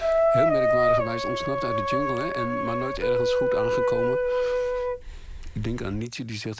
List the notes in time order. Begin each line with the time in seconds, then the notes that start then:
0.00 E5
0.50 D#5
0.99 C#5
3.00 B4